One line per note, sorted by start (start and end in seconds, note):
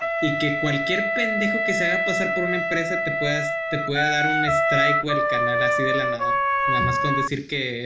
0.00 3.93 E5
3.94 4.47 F#5
4.47 5.03 E5
5.07 6.18 D5
6.18 7.28 C#5